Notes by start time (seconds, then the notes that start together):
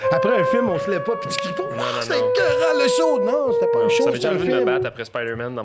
0.01 C5
0.68 C#5
2.09 B4
3.45 A#4
4.18 F#4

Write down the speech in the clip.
Après un film, on se lève pas, puis tu cries pas, c'était non. écœurant, le show. Non, c'était pas Non, un show, ça m'est déjà de me battre après Spider-Man dans